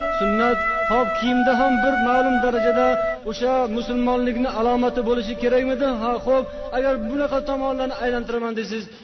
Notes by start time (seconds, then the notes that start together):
0.00 E5
1.25 F#5
2.53 E5
3.15 D5